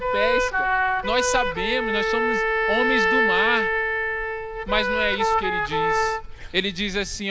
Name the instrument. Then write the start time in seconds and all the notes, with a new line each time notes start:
oboe
0.00 B4
0.51 F#4
1.03 B4
1.55 A4
4.68 B4
5.18 A4
5.41 G#4
5.70 A4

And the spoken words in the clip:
pesca. Nós sabemos, nós somos homens do mar. Mas não é isso que ele diz. Ele diz assim: